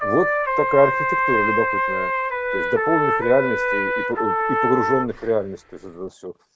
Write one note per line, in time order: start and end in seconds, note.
0.00 0.46 D5
0.46 2.30 C5
2.30 2.76 B4
2.76 3.21 A4
3.21 4.13 B4
4.16 5.08 A4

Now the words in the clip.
Вот такая архитектура любопытная. То есть дополненных реальностей и, и погруженных в реальность. То есть это все,